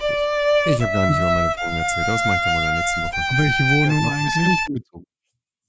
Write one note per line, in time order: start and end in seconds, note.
0.00 0.78 D5
0.80 1.57 E5
1.57 3.12 F5
3.12 3.89 G5
3.89 4.67 A5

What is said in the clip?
Kuss. Ich habe gar nicht über meine Wohnung erzählt, aber das mache ich dann wohl in der nächsten Woche. Welche Wohnung Ja, eigentlich?